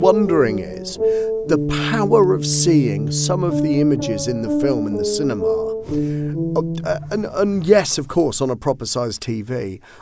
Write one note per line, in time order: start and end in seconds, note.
0.00 0.24 A3
0.25 0.46 G3
0.46 0.94 F#3
0.98 1.45 A3
1.45 3.49 D3
3.49 3.97 D4
3.98 4.45 C#4
4.45 4.91 D4
4.91 5.38 G#3
5.38 5.86 A3
5.88 6.33 D3
6.33 6.81 E3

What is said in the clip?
wondering is the power of seeing some of the images in the film in the cinema. Uh, uh and, and yes, of course, on a proper sized TV.